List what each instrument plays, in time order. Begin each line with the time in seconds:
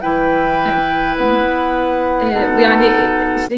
0.00 bassoon E3, clarinet E4, oboe B4, flute G5
1.16 bassoon B3, flute F#5
2.31 bassoon B2, clarinet D#4, oboe A4